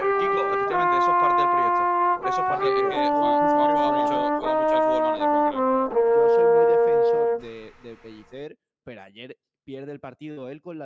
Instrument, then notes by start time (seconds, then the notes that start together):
trombone
0.00 G4
0.71 F4
2.23 F#4
2.59 G4
2.94 D4
4.44 D#4
5.18 D4
5.53 C4
5.92 A#3